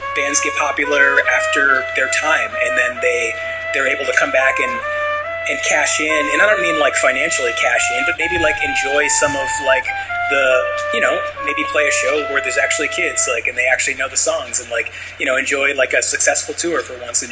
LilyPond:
\new Staff \with { instrumentName = "trumpet" } { \time 4/4 \tempo 4 = 143 cis''2 b'4 dis''4 | e''2 dis''4 e''4~ | e''2~ e''8 c''4 d''8~ | d''8 e''2 c''4 d''8~ |
d''8 e''2 f''4 gis''8~ | gis''8 g''4 a''2 g''8 | f''4 d''2 cis''4 | d''4 e''2. | }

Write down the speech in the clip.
bands get popular after their time, and then they they're able to come back and and cash in, and I don't mean like financially cash in, but maybe like enjoy some of like the you know maybe play a show where there's actually kids like and they actually know the songs and like you know enjoy like a successful tour for once in